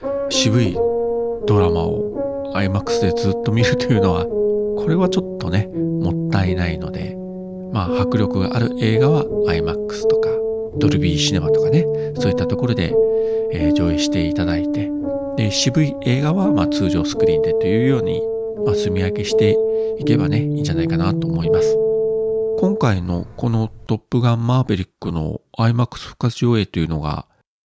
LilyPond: \new Staff \with { instrumentName = "tuba" } { \time 4/4 \tempo 4 = 84 cis'8 c'8 ais4 gis4 cis'4 | ais4 b8 ais8 gis4 fis4 | e4 fis2 b4~ | b8 a8 gis4 a4 d4 |
a4 b4 a4 d'4~ | d'4 cis'2 d'4 | a2 gis4 a4 | d4 e4 a2 | }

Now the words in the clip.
渋いドラマを IMAX でずっと見るというのは、これはちょっとね、もったいないので、まあ迫力がある映画は IMAX とか、ドルビーシネマとかね、そういったところで、えー、上映していただいて、で、渋い映画はまあ通常スクリーンでというように、まあ住み分けしていけばね、いいんじゃないかなと思います。今回のこのトップガンマーベリックの IMAX 復活上映というのが、